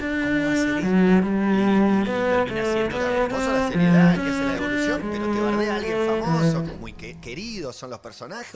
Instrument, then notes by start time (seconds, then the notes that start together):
cello
0.00 D4
0.82 F#3
1.22 G3
2.06 B3
2.49 A3
2.91 B3
3.30 C4
3.74 F3
4.15 C#4
4.58 D4
5.00 G#3
5.82 A3
6.25 E3